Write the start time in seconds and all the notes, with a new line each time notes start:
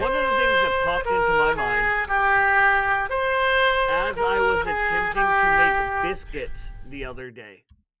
0.00 C5
1.05 A#4
1.56 G#4
2.08 G4
3.09 C5
4.16 A#4
4.65 G#4
5.15 G4